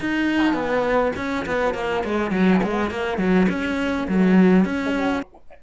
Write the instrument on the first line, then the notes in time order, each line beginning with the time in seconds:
cello
0.00 D#4
0.53 B3
1.16 C#4
1.45 B3
1.74 A#3
2.04 G#3
2.31 F#3
2.63 G#3
2.90 A#3
3.17 F#3
3.49 C#4
4.08 F#3
4.65 C#4